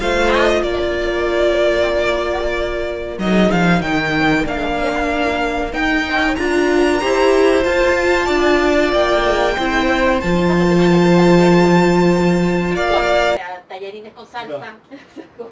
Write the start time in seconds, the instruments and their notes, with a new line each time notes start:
0.00 cello A3, viola F4, violin C5 F5
0.33 violin D#5
0.62 cello A#3, violin A#4 D5
3.18 cello F#3, viola D#4, violin D#5
3.51 cello F3, violin F5
3.80 cello D#3, violin G5
4.43 cello A#3, viola D4, violin F5
5.72 viola D#4, cello D#4, violin G5
6.35 cello D4, viola F4, violin A#5
7.00 cello E4, viola G4, violin C5
7.62 viola F4, cello F4, violin A5
8.26 cello D4, violin D5
8.92 cello A#3, violin G5
9.56 cello C4, viola E4, violin C5
10.20 cello F3, viola F4, violin A5
12.75 cello A#3, violin D5 F5